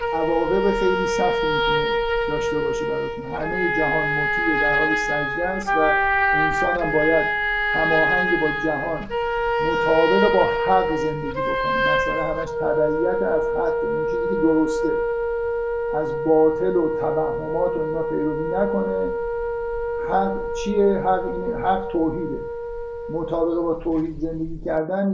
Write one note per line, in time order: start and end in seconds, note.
0.00 3.40 A#4
3.41 5.66 G#4
5.66 6.79 G4
6.79 9.05 G#4
9.09 11.34 A#4
11.34 12.45 C5
12.45 23.77 A#4